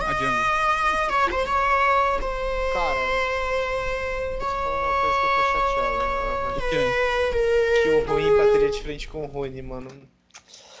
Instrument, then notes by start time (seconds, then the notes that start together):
viola
0.00 D#5
1.09 C#5
1.31 C5
1.46 C#5
2.21 C5
4.40 C#5
6.59 B4
7.32 A#4
8.07 G#4